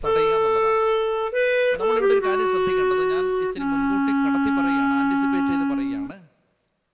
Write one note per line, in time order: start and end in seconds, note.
0.03 1.32 A4
1.32 1.76 B4
1.79 2.00 A4
2.00 2.20 G4
2.20 3.54 F#4
3.56 6.11 C#4